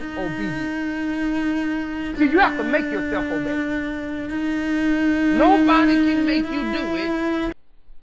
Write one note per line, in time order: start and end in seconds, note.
0.00 2.14 D#4
2.15 4.29 D4
4.29 6.43 D#4
6.44 7.51 E4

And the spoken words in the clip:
obedience. See, you have to make yourself obey. Nobody can make you do it.